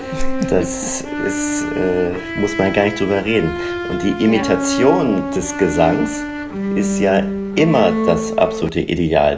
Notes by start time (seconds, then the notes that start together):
0.00 C4
1.04 D4
2.16 E4
3.25 F4
4.34 C#4
5.41 D4
6.51 G3
7.59 A3